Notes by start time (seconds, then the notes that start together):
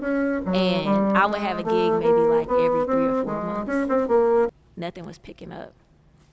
0.00 C#4
0.45 F#3
0.83 G3
1.23 G#3
1.64 A3
2.02 A#3
2.47 B3
2.86 C4
3.25 G#3
3.66 C#4
3.88 C4
4.08 A#3